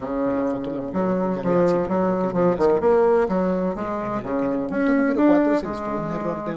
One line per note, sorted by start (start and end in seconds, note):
0.00 0.92 C#3
0.92 1.39 F#3
1.43 1.88 F3
1.88 2.33 F#3
2.33 2.56 F3
2.57 2.80 D#3
2.80 3.27 A#3
3.28 3.75 F#3
3.75 4.22 G#3
4.23 4.69 C#3
4.69 5.15 C#4
5.15 5.62 D4
5.63 6.55 G#3